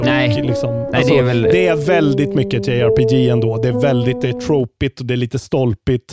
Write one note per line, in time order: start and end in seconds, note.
0.00 0.47 D4
0.47 0.93 C#4
0.95 1.41 B3
1.41 1.85 A3
1.85 2.77 G3
2.78 3.70 A3
3.70 4.60 B3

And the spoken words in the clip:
Och Nej. liksom, Nej, alltså, det är väl- det är väldigt mycket JRPG ändå. Det är väldigt det är tropigt och det är lite stolpigt.